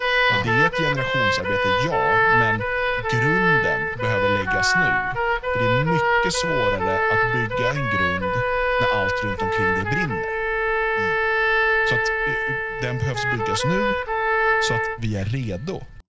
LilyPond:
\new Staff \with { instrumentName = "oboe" } { \time 4/4 \tempo 4 = 128 b'4 a'8 b'8 c''4 b'4 | a'4. b'4 a'4.~ | a'8 b'4 fis'4. ais'8 b'8~ | b'8 ais'4 b'4 a'4. |
b'8 cis''4 b'2~ b'8 | a'4 gis'8 a'2~ a'8~ | a'1 | gis'8 a'8 b'4 a'2 | }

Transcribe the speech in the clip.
Ja. Det är ett generationsarbete, ja, men grunden behöver läggas nu. För det är mycket svårare att bygga en grund när allt runt omkring dig brinner. Mm. Så att eh, den behövs byggas nu så att vi är redo